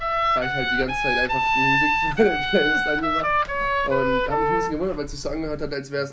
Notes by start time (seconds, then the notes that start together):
0.00 E5
0.41 F#5
0.88 G#5
1.28 A5
2.16 F#5
3.02 E5
3.23 D5
3.47 C#5
3.90 B4
4.29 A4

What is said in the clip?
habe ich halt die ganze Zeit einfach die Musik für meine Playlist angemacht und habe mich ein bisschen gewundert, weil es sich so angehört hat, als wäre es